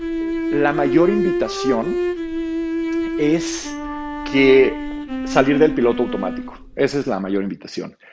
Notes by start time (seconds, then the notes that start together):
0.00 E4
0.72 F4
1.44 G4
1.82 F4
2.16 E4
3.63 D4
5.07 C4
5.78 B3